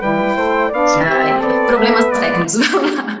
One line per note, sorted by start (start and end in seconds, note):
0.00 0.36 G3
0.00 0.70 E4
0.00 0.35 B4
0.00 0.72 G5
0.35 0.71 A3
0.35 0.68 C5
0.68 1.06 B3
0.68 1.07 D4
0.68 1.03 D5
0.68 1.02 F5
1.02 1.75 C4
1.02 1.38 G4
1.02 1.37 E5
1.09 1.42 C4
1.38 1.74 B3
1.38 1.73 A4
1.38 1.76 D5
1.74 2.09 A3
1.74 2.45 B3
1.74 2.44 B4
1.74 2.11 E5
2.11 2.45 G#3
2.11 2.45 D5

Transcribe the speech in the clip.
Uhum. Ai, problemas técnicos.